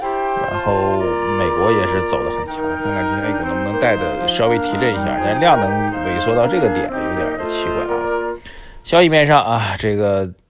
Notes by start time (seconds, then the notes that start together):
0.00 E4 G4 C5 G5
0.48 F4 A5
0.98 A#3 D5 A#5
2.44 D#3 D#4 A#4 G5
2.93 D#4
3.22 D4
3.42 C4 C5
3.71 A#3
3.92 G#3 F5
4.19 F3
4.44 A#3 D4 A#4
4.69 G#3
4.90 G3 D#4 G5
5.15 F3 G#4
5.41 D#3 A#4
5.66 G4
5.89 G#3 C5 F5
6.38 A#3 D4 A#4
6.63 G#4
6.86 C4 D#4 G4 D#5
7.14 A#3
7.37 A3 F4 C5
7.86 A#3 A#4 D5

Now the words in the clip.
然后美国也是走的很强的，看看今天 A 股能不能带的稍微提振一下，但量能萎缩到这个点有点奇怪啊。消息面上啊，这个